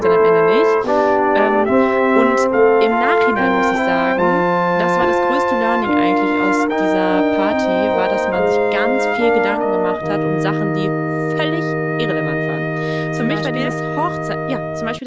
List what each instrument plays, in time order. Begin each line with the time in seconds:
0.00 tuba A3, trombone E4, horn A4, trumpet C5
0.83 tuba B3, trombone D4, horn G4, trumpet D5
1.65 trombone C4, tuba C4, trumpet E5
2.49 tuba A3, horn A4, trumpet F5
2.90 trombone F4
3.34 tuba C4, horn A#4, trumpet G5
3.76 trombone E4, horn C5
4.16 tuba F3, trombone F4, trumpet A5
5.01 tuba F4
5.84 tuba D4, horn A#4, trumpet F5
6.68 tuba D#4, trombone D#4, trumpet G5
7.09 tuba D4
7.51 tuba C4, horn C5
7.92 tuba A#3
8.32 tuba G#3, trumpet F5
9.18 tuba A#3, trombone D4, horn A#4
9.60 trumpet D#5
9.99 tuba D#3, trombone A#3, horn G4